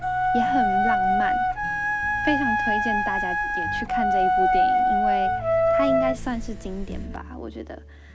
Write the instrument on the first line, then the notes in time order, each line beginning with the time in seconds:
flute
0.00 F#5
1.55 G#5
3.86 F#5
5.39 E5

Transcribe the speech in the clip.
也很浪漫，非常推荐大家也去看这一部电影，因为。它应该算是经典吧，我觉得